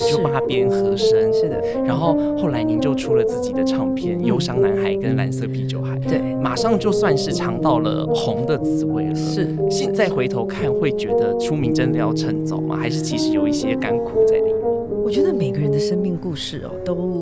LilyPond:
\new Staff \with { instrumentName = "tuba" } { \time 4/4 \tempo 4 = 119 ais4 g4 a4 ais8 c'8 | d'4 dis'8 c'8 a8 b8 c'4 | f4 g4 c2 | c'4 ais8 gis8 g8 f8 dis4 |
ais4 dis2 g4~ | g4 gis4 ais4 dis4~ | dis2 dis'8 d'8 c'8 ais8 | a4 ais8 gis8 g4 gis4 | }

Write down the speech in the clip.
就帮他编和声。是的。然后后来您就出了自己的唱片《忧伤男孩》跟《蓝色啤酒海》，对，马上就算是尝到了红的滋味了。是。现在回头看，会觉得出名真的要趁早吗？还是其实有一些甘苦在里面？我觉得每个人的生命故事哦都